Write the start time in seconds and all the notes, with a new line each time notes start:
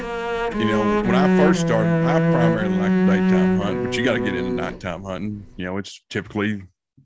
0.00 A#3
0.53 G#3
1.04 F#3
1.55 E3
2.59 F#3
3.64 B2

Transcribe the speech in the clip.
you know, when I first started, I primarily like the daytime hunt, but you got to get into nighttime hunting. You know, it's typically,